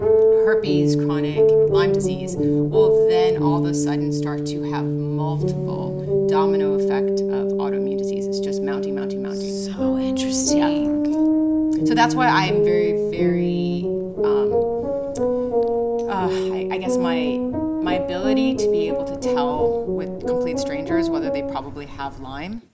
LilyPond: \new Staff \with { instrumentName = "tuba" } { \time 4/4 \tempo 4 = 89 a4 d4 a8 g8 fis8 d8 | a4 d2. | fis4 g2.~ | g2~ g8 c'4 d'8~ |
d'8 dis'4 dis4 gis4 f8~ | f8 fis8 gis8 ais8 cis'8 b8 ais4 | fis4 b4 dis'8 cis'8 c'8 gis8 | cis'8 b8 ais8 fis8 b8 cis'8 e'8 cis'8 | }